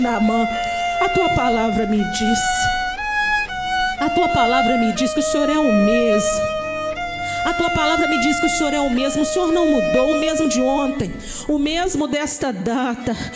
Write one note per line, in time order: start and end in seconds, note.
0.00 1.98 F5
1.98 2.97 F#5
2.97 3.47 G#5
3.48 3.97 F#5
3.97 4.95 F5
4.95 6.95 D#5
6.95 8.95 F5
8.96 10.96 D#5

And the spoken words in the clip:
Naamã. A tua palavra me diz, a tua palavra me diz que o Senhor é o mesmo a tua palavra me diz que o Senhor é o mesmo, o Senhor não mudou, o mesmo de ontem, o mesmo desta data,